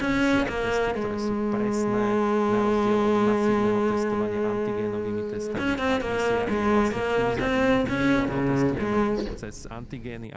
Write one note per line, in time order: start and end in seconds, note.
0.00 0.46 C#4
0.48 0.94 A#3
0.94 5.56 G#3
5.57 5.78 C#4
5.78 6.01 C4
6.01 6.47 A#3
6.49 6.91 G#3
6.91 7.37 A#3
7.39 7.85 C4
7.88 8.28 C#4
8.28 8.74 C#3
8.79 9.25 G#3